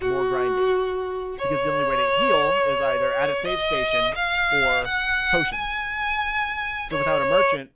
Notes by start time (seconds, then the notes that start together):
0.01 F#4
1.38 C#5
3.45 D#5
4.15 F5
4.84 F#5
5.52 G#5
6.90 C#5